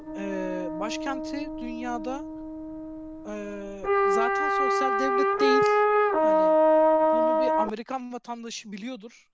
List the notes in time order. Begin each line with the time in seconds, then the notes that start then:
0.00 D#4
3.83 G4
5.38 G#4
6.13 D#4